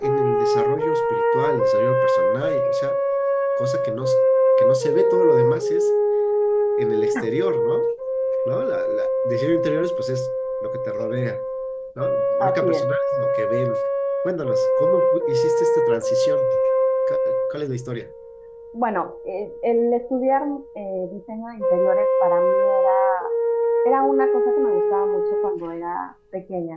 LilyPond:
\new Staff \with { instrumentName = "horn" } { \time 4/4 \tempo 4 = 75 gis'4 ais'4 c''4 cis''4~ | cis''4 c''4 ais'4 gis'4~ | gis'4 ais'4 c''2~ | c''2. cis''4~ |
cis''2 c''4 ais'4 | c''2 ais'2~ | ais'2. c''4~ | c''4 ais'4 gis'2 | }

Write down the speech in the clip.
en el desarrollo espiritual, el desarrollo personal, o sea, cosa que no, que no se ve, todo lo demás es en el exterior, ¿no? ¿No? La, la diseño interiores, pues es lo que te rodea, ¿no? Marca personal es. lo que ven. Cuéntanos, ¿cómo hiciste esta transición? ¿Cuál es la historia? Bueno, eh, el estudiar eh, diseño de interiores para mí era era una cosa que me gustaba mucho cuando era pequeña,